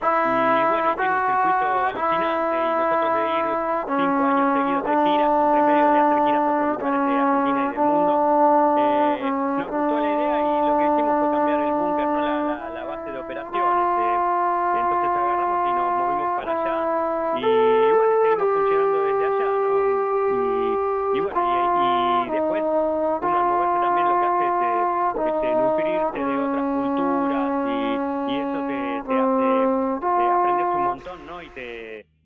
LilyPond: \new Staff \with { instrumentName = "trombone" } { \time 4/4 \tempo 4 = 62 e'4 fis'4 e'2 | cis'4 d'2 cis'4 | d'4. cis'8 d'2~ | d'4 e'4 f'2~ |
f'4 e'4 a'4 g'4~ | g'2 f'4 dis'4 | f'2 dis'4 cis'4~ | cis'2 c'4 f'4 | }